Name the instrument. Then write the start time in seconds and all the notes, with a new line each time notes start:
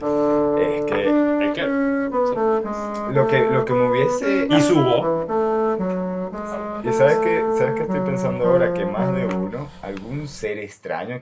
bassoon
0.00 D3
1.03 D4
1.59 C#4
2.10 B3
2.34 A3
2.64 G#3
3.13 A3
3.67 B3
4.20 C#4
4.48 D4
4.74 E4
4.99 E3
5.27 A3
5.78 F#3
6.31 G#3
6.84 A3
7.87 F#3
8.42 F3
8.96 F#3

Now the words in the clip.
Es que Es que, lo que, lo que me hubiese... Y su voz. Y sabes que, sabes que estoy pensando ahora que más de uno, algún ser extraño